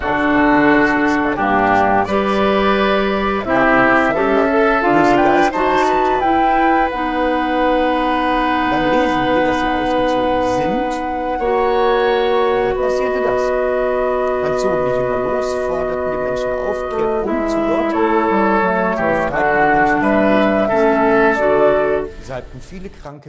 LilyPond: <<
  \new Staff \with { instrumentName = "flute" } { \time 4/4 \tempo 4 = 87 a'2 g'4 d''4~ | d''4 e''2 f''8 g''8 | a''4 g''4 fis''2~ | fis''1~ |
fis''2~ fis''8 dis''4.~ | dis''1~ | dis''4 e''4 cis''2 | fis''4 e''2 d''4 | }
  \new Staff \with { instrumentName = "oboe" } { \time 4/4 fis'2 d'4 b'4~ | b'4 g'4 a'4. b'8 | c''8 b'2.~ b'8~ | b'1~ |
b'8 cis''2 b'4.~ | b'1~ | b'2 a'4. g'8 | fis'4 b'4 a'2 | }
  \new Staff \with { instrumentName = "clarinet" } { \time 4/4 d'2 ais4 g'4~ | g'4 e'4 g'8 a'8 f'4 | fis'4 e'4 dis'2~ | dis'1~ |
dis'8 fis'2.~ fis'8~ | fis'1~ | fis'4 e'2 a4 | d'2 cis'4 fis'4 | }
  \new Staff \with { instrumentName = "bassoon" } { \time 4/4 d2 g,4 g4~ | g4 c'4 cis'4 d'4 | dis'4 e'4 b2~ | b1~ |
b8 ais2 b4.~ | b1~ | b8 a8 gis4 a8 g8 fis8 e8 | d4 g4 a4 d4 | }
>>